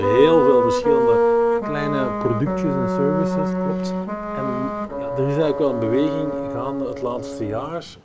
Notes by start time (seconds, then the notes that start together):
0.00 B3
0.83 A#3
1.60 G#3
2.45 F#3
4.06 G#3
4.88 C#3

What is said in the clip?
heel veel verschillende kleine productjes en services. Klopt. En ja, er is eigenlijk wel een beweging gaande het laatste jaar